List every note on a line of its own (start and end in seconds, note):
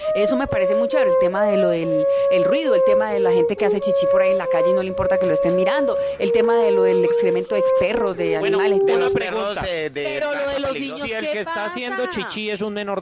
0.00 0.44 D#5
0.46 0.89 C#5
0.89 1.32 C5
1.32 1.76 D#5
1.79 2.63 C#5
2.63 3.07 C5
3.09 3.53 A#4
3.56 3.78 G#4
3.78 4.42 C#5
4.42 4.86 C5
4.86 6.18 C#5
6.19 7.48 A#4
7.48 7.90 C5
7.90 8.12 A#4
8.17 8.39 G#4
8.39 9.27 G4